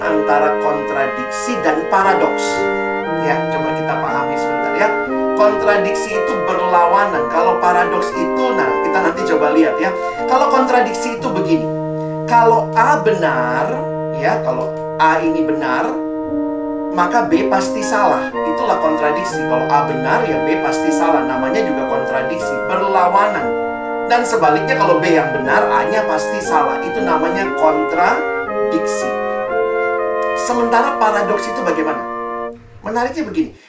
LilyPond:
<<
  \new Staff \with { instrumentName = "trumpet" } { \time 4/4 \tempo 4 = 59 dis''2 f''4 g''4 | f''4 dis''2 d''4 | c''4 f''2 g''4~ | g''1~ |
g''4. gis''8 ais''4 g''4~ | g''2 f''2 | g''4 gis''4 g''4 f''4 | dis''4 f''8 dis''8 d''2 | }
  \new Staff \with { instrumentName = "horn" } { \time 4/4 c''2 ais'2~ | ais'8 gis'8 g'4 c''4 ais'8 gis'8 | g'4 c''4 ais'2~ | ais'1~ |
ais'4 c''4 d''4 ais'4~ | ais'4 c''2 ais'4~ | ais'4 c''4 ais'4 gis'8 ais'8 | c''2 ais'2 | }
  \new Staff \with { instrumentName = "trombone" } { \time 4/4 dis'4 gis'4 d'4 dis'4 | d'4 dis'4 f'2 | dis'8 d'8 c'8 f'8 d'4 dis'4~ | dis'1~ |
dis'2 f'4 dis'4~ | dis'2. d'4 | dis'2 cis'8 dis'8 f'8 g'8 | gis'8 fis'8 f'2. | }
  \new Staff \with { instrumentName = "tuba" } { \time 4/4 gis4. ais8 gis8 g8 e8 dis8 | ais4 c'8 ais8 a4 ais4 | c'8 ais8 a4 ais4 dis4~ | dis2. dis'4 |
d'4 c'4 ais4 dis4 | dis'8 d'8 c'8 ais8 gis4 ais4 | dis4 gis4 ais8 c'8 cis'4 | gis4 a4 ais2 | }
>>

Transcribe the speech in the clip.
antara kontradiksi dan paradoks. Ya, coba kita pahami sebentar ya. Kontradiksi itu berlawanan. Kalau paradoks itu, nah kita nanti coba lihat ya. Kalau kontradiksi itu begini. Kalau A benar, ya, kalau A ini benar, maka B pasti salah. Itulah kontradiksi. Kalau A benar, ya B pasti salah. Namanya juga kontradiksi, berlawanan. Dan sebaliknya kalau B yang benar, A-nya pasti salah. Itu namanya kontradiksi. Sementara paradoks itu bagaimana? Menariknya begini.